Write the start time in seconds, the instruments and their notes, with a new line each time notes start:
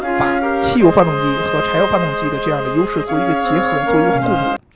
0.00 bassoon C#4, clarinet F4, oboe G#4, flute F5
0.41 clarinet G4, oboe A#4
0.78 bassoon G#3, clarinet G#4, oboe C5, flute D#5
3.06 bassoon C#4, oboe C#5, flute F5
3.42 bassoon C4
3.82 bassoon A#3, clarinet C#4
4.20 bassoon G#3, oboe C5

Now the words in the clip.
把汽油发动机和柴油发动机的这样的优势做一个结合，做一个互补。